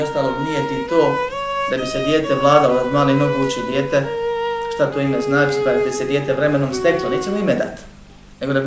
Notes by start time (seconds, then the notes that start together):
0.00 A#4
0.88 B4
1.30 C#5
1.77 D#5
2.22 C#5
2.69 B4
4.02 A#4
4.90 G#4
6.69 F#4